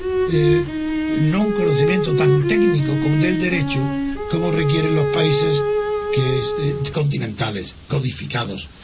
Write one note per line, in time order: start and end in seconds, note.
0.00 0.29 F#4
0.29 0.64 F4
0.66 1.36 D#4
1.38 2.05 G#4
2.05 2.40 F#4
2.43 2.77 F4
2.77 3.47 D#4
3.48 4.15 C#4
4.15 6.93 G#4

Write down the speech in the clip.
eh, no un conocimiento tan técnico como del derecho como requieren los países que, eh, continentales, codificados.